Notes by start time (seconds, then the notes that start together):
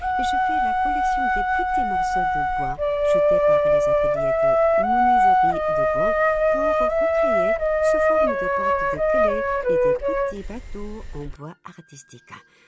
0.00 F#5
2.77 D5
4.15 E5
4.82 F#5
5.52 D#5
6.89 E5
7.58 D#5
8.27 C#5
8.96 D#5
9.28 C#5
9.63 B4
10.01 C#5